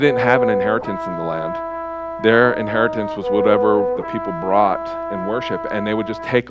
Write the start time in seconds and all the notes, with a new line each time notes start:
0.00 B3
0.83 E4
2.41 D#4
3.19 B3
4.01 E4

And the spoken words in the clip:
didn't have an inheritance in the land. Their inheritance was whatever the people brought in worship, and they would just take